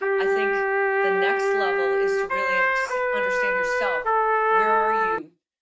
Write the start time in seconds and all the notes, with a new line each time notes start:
0.01 G4
2.29 C5
2.89 B4
4.05 A4